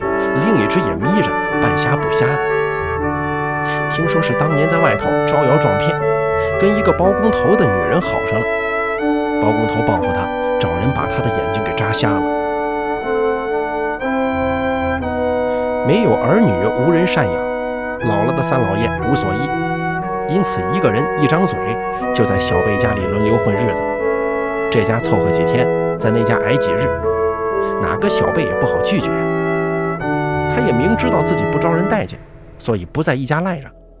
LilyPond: <<
  \new Staff \with { instrumentName = "trumpet" } { \time 4/4 \tempo 4 = 60 a'4 d''4 cis''4 d''4~ | d''8 e''8 fis''4 e''4 d''4 | e''4 fis''4 g''2 | fis''2 g''4 fis''4~ |
fis''2 gis''4 fis''4 | cis''2 dis''4 e''4~ | e''2 b'4 cis''4 | d''4 e''4 fis''4 e''4 | }
  \new Staff \with { instrumentName = "horn" } { \time 4/4 e'4 a'2. | b'8 cis''8 d''4 cis''4 b'4 | a'2 b'4 a'4~ | a'2 c''4 b'4~ |
b'1 | ais'2 b'2~ | b'8 a'8 gis'4 b'4 a'4~ | a'4 g'4 fis'4 gis'4 | }
  \new Staff \with { instrumentName = "trombone" } { \time 4/4 cis'4 d'8 fis'8 e'16 fis'16 g'8 fis'4 | g'4 a'4. g'8 fis'4 | e'4 d'2 e'4 | d'4 c'8 d'8 e'4 dis'4~ |
dis'2 e'4 fis'4~ | fis'2. e'8 d'8 | cis'4 b4 e'2 | a8 b8 cis'4 d'2 | }
  \new Staff \with { instrumentName = "tuba" } { \time 4/4 g4 fis8 d8 a4 d4 | g4 d4 a4 b4 | cis'4 d'4 b4 cis'4 | d'4 a4 c'4 b4~ |
b2 e4 dis8 e8 | fis2 b8 a16 b16 gis4 | a4 e4 gis4 a8 g8 | fis4 e4 d4 e4 | }
>>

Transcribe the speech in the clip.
另一只也眯着，半瞎不瞎的。听说是当年在外头招摇撞骗，跟一个包工头的女人好上了，包工头报复他，找人把他的眼睛给扎瞎了。没有儿女，无人赡养。老了的三老爷无所依，因此一个人一张嘴就在小贝家里轮流混日子，这家凑合几天，在那家挨几日，哪个小贝也不好拒绝。他也明知道自己不招人待见，所以不在一家赖着，